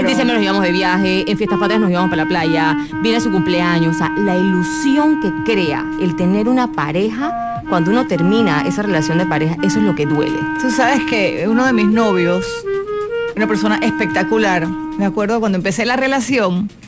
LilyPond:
\new Staff \with { instrumentName = "clarinet" } { \time 4/4 \tempo 4 = 126 dis'2. f'4 | dis'4 d'4 dis'2~ | dis'1~ | dis'2. ais4 |
dis'4 cis'4. dis'4. | d'4 dis'2. | cis'8 f'8 ais'4. g'8 gis'8 ais'8 | dis'1 | }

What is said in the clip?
En diciembre nos íbamos de viaje, en fiestas patrias nos íbamos para la playa, viene su cumpleaños. O sea, la ilusión que crea el tener una pareja, cuando uno termina esa relación de pareja, eso es lo que duele. Tú sabes que uno de mis novios, una persona espectacular, me acuerdo cuando empecé la relación,